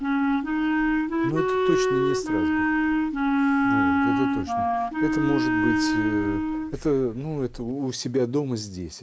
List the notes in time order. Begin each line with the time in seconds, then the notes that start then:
0.00 C#4
0.43 D#4
1.08 E4
1.33 F#4
2.22 D#4
3.11 C#4
4.45 A#3
4.91 D#4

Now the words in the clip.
Ну, это точно не Страсбург. Ну, вот, это точно. Это может быть, э, это, ну, это у себя дома здесь.